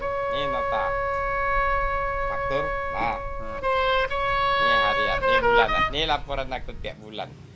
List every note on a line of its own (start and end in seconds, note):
0.00 3.62 C#5
3.62 4.07 C5
4.09 5.21 C#5
5.21 5.41 C5
5.41 5.64 A#4
5.68 5.90 D#5